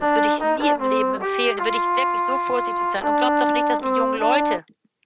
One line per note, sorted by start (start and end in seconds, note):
0.00 0.40 D4
0.40 0.60 D#4
0.61 0.79 D4
0.79 1.19 C4
1.21 1.59 G4
1.59 2.99 F4
3.02 3.81 D4
3.81 4.19 C4
4.19 4.59 D4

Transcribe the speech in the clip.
Das würde ich nie im Leben empfehlen. Da würde ich wirklich so vorsichtig sein. Und glaubt doch nicht, dass die jungen Leute,